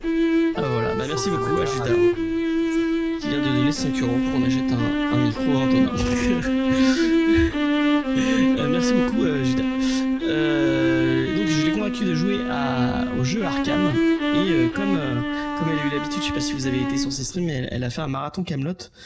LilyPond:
\new Staff \with { instrumentName = "viola" } { \time 4/4 \tempo 4 = 112 e'4 a'4 g'4. f'8 | e'2 d'4 c'4~ | c'4 d'4 c'4 b4 | c'4 e'4 d'4 c'4 |
b4 c'2 e'4~ | e'4 dis'4 b2~ | b4 cis'8 d'8 e'8 d'8 e'8 cis'8 | d'2. cis'4 | }